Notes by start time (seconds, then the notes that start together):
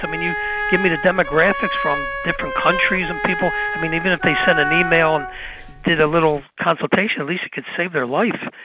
0.00 G#4
1.23 C#5
2.38 C5
3.00 G#4
4.19 F#4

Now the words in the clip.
I mean, you give me the demographics from different countries and people. I mean, even if they sent an email and did a little consultation, at least it could save their life.